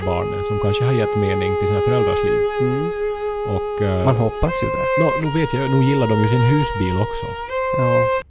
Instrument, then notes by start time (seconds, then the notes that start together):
violin
0.00 G#4
4.47 C5
5.24 A#4
7.49 C5